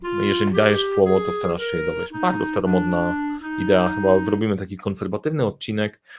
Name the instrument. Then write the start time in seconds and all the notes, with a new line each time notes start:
clarinet
0.02 F4
0.51 G4
1.03 G#4
1.57 A#4
2.10 D#4
2.62 D4
3.40 D#4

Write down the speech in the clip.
jeżeli dajesz słowo, to starasz się je dowieść. Bardzo staromodna idea. Chyba zrobimy taki konserwatywny odcinek